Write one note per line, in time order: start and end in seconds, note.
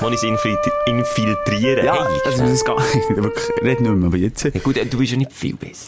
0.00 1.60 D5
1.61 2.38 C5
2.38 3.18 A4
3.20 4.00 A#4